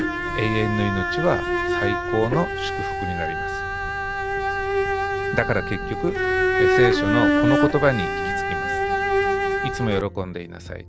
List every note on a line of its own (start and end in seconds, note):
0.00 2.31 F4
2.34 6.15 G4
6.15 6.92 F#4
6.93 7.69 D4
7.69 10.00 G4